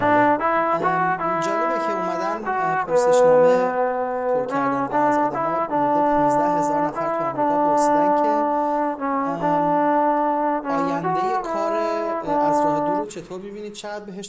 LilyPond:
\new Staff \with { instrumentName = "trombone" } { \time 4/4 \tempo 4 = 147 d'4 e'4 fis'4 e'4~ | e'2 fis'4 b4~ | b2. cis'4 | d'4 e'4 d'2~ |
d'4 e'4 d'2~ | d'2 cis'4 d'4~ | d'2 cis'4 fis'4 | e'2 d'2 | }